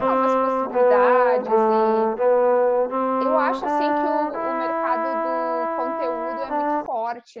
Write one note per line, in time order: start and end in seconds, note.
0.00 0.69 C4
0.73 1.45 B3
1.47 2.17 A3
2.17 2.89 B3
2.89 3.61 C4
3.64 4.33 D4
4.33 6.48 E4
6.48 6.84 D4